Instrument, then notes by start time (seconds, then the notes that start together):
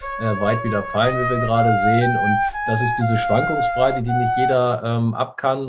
flute
0.01 C#5
0.99 D#5
1.52 F5
2.00 G5
2.52 G#5
3.00 F5
4.06 F#5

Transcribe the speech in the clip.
äh, weit wieder fallen, wie wir gerade sehen. Und das ist diese Schwankungsbreite, die nicht jeder ähm, ab kann.